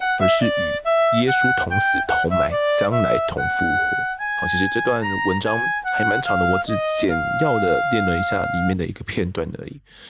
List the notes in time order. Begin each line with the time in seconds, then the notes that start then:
0.00 F#5
0.20 E5
0.41 D5
0.84 E5
1.26 F#5
1.69 G5
2.06 F#5
2.29 E5
2.50 D5
2.90 E5
3.36 F#5
4.18 G#5
5.01 A#5
5.43 G#5
5.83 F#5
6.24 F5
6.66 D#5
7.08 F5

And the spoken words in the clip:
而是与耶稣同死同埋，将来同复活。好，其实这段文章还蛮长的，我只简要的念了一下里面的一个片段而已。